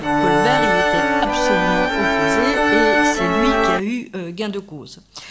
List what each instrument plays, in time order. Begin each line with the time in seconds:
0.00 cello D3, trombone D4, oboe A4, violin F#5
0.64 cello D4
0.95 cello C#4
1.26 cello B3, oboe B4, violin G5
1.88 cello C#4, trombone E4, oboe A4
2.52 trombone D4, cello D4, violin F#5
3.15 cello A3, trombone C#4, violin E5
3.49 oboe G4